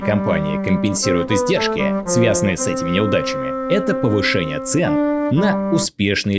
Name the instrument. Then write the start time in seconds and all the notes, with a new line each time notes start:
bassoon
0.00 G3
1.01 C4
1.28 B3
1.55 A3
1.77 G3
2.04 F3
2.56 C4
4.83 D4
5.35 G3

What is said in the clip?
компании компенсируют издержки, связанные с этими неудачами, это повышение цен на успешные